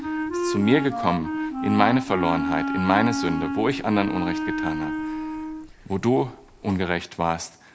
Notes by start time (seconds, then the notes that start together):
0.00 D#4
0.29 F4
0.59 C#4
0.89 A#3
1.21 D#4
1.50 C4
2.05 C#4
3.86 D#4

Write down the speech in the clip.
Ist zu mir gekommen, in meine Verlorenheit, in meine Sünde, wo ich anderen Unrecht getan habe, wo du ungerecht warst